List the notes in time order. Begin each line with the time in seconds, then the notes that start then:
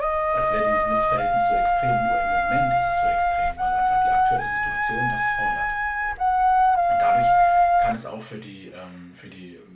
0.00 D#5
1.17 F5
3.56 F#5
4.37 G#5
6.18 F#5
6.76 F5